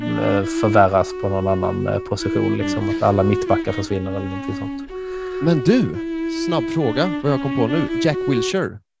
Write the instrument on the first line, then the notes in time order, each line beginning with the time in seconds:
viola
0.00 D4
0.42 E4
0.89 F#4
2.19 E4
2.59 D4
2.79 E4
3.04 F#4
3.47 E4
3.65 D#4
3.88 C#4
4.89 F#4
5.94 E4
6.80 D4
7.25 C#4
7.67 D4
7.88 E4
8.10 F#4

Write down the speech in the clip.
eh, förvärras på någon annan eh, position, liksom att alla mittbackar försvinner eller någonting sånt. Men du, snabb fråga, vad jag kom på nu. Jack Wilshere,